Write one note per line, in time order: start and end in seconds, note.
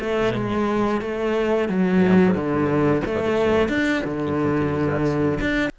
0.00 0.34 A3
0.34 1.01 G#3
1.01 1.68 A3
1.68 2.34 F#3
2.34 3.02 D3
3.05 3.68 A3
3.68 4.02 D4
4.04 5.38 D3
5.40 5.70 D4